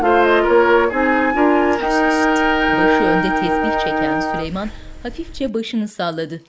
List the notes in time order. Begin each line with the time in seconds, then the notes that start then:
0.00 A3 F4 C5 F5
0.24 D#5
0.42 A#3 A#4 C#5
0.89 C4 D#4 G#4 G#5
1.33 D4 F4 A#4
1.79 D#4 G5
2.67 D#3
3.60 D#4